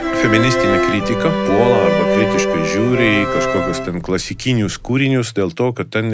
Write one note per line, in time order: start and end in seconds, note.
0.00 0.98 C4
0.00 0.47 E4
0.00 0.98 E5
0.06 1.01 C5
0.47 0.96 F4
0.96 2.90 G3
0.96 3.86 G4
0.96 2.91 B4
0.96 2.92 D5
2.90 3.87 C3
2.90 3.88 C5
2.90 3.90 E5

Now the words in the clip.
feministinė kritika puola arba kritiškai žiūri į kažkokius ten klasikinius kūrinius dėl to, kad ten